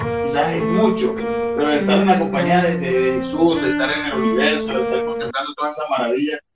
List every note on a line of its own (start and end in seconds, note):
0.00 0.55 A#3
0.59 1.18 A3
1.19 1.77 A#3
1.77 2.35 G3
2.35 2.92 F3
2.92 3.51 C4
3.55 4.11 D4
4.11 4.70 A3
4.71 5.30 A#3